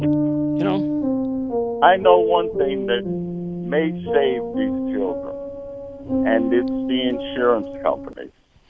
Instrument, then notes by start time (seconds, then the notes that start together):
tuba
0.00 D4
1.01 C4
1.49 A#3
2.02 A3
2.53 G3
3.03 F3
4.05 A#3
4.53 C4
5.04 C#4
6.08 C4
7.10 C#4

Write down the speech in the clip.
Know, you know, I know one thing that may save these children, and it's the insurance companies.